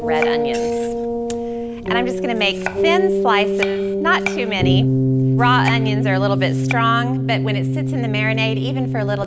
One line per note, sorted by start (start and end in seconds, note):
0.00 1.84 A#3
1.84 2.74 F#3
2.74 4.59 G3
4.60 9.22 C3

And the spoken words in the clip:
red onions. And I'm just gonna make thin slices, not too many. Raw onions are a little bit strong, but when it sits in the marinade, even for a little